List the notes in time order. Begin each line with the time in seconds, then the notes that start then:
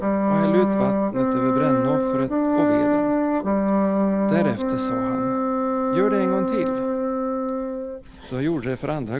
0.00 G3
1.12 C4
2.28 D4
3.43 G3
4.55 C4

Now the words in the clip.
och häll ut vattnet över brännoffret och veden. Därefter sa han, gör det en gång till. Då gjorde det för andra